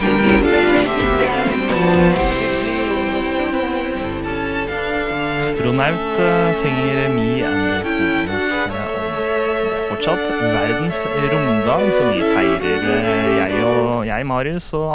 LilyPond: <<
  \new Staff \with { instrumentName = "violin" } { \time 4/4 \tempo 4 = 138 g''4 f''4 e''4 f''8 g''8 | a''4 g''2.~ | g''4.~ g''16 a''4 f''4~ f''16~ | f''8. e''2.~ e''16~ |
e''4 fis''4 g''4 fis''4 | e''2. fis''4~ | fis''4 e''2 d''4 | e''4 fis''4 e''4 d''4 | }
  \new Staff \with { instrumentName = "violin" } { \time 4/4 ais'4 a'8 b'8 c''2~ | c''1~ | c''4.~ c''16 a'2~ a'16~ | a'1~ |
a'2.~ a'8 b'8 | cis''2. d''4~ | d''4 cis''2 b'4 | a'8 g'8 fis'8 gis'8 a'8 g'8 fis'4 | }
  \new Staff \with { instrumentName = "viola" } { \time 4/4 d'8 e'8 f'4 g'4 c'4 | f'4 e'2.~ | e'2~ e'8. d'4~ d'16~ | d'8. cis'2.~ cis'16~ |
cis'4 d'4 e'4 fis'8 gis'8 | a'1~ | a'2. fis'4 | e'4 a8 b8 cis'4 d'8 fis'8 | }
  \new Staff \with { instrumentName = "cello" } { \time 4/4 g4 d'4 c'8 ais8 a8 g8 | f4 c'2.~ | c'4.~ c'16 cis'4 d'4 d16~ | d8. a2.~ a16~ |
a4 d'4 cis'4 d'4 | a2. d'4~ | d'4 a2 b4 | cis'4 d'4 a4 b8 a8 | }
>>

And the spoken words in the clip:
en himmeliten stjerne på. Astronaut eh, synger Me and the Holios eh, om. Det er fortsatt verdens romdag, som vi feirer, eh, jeg og jeg, Marius og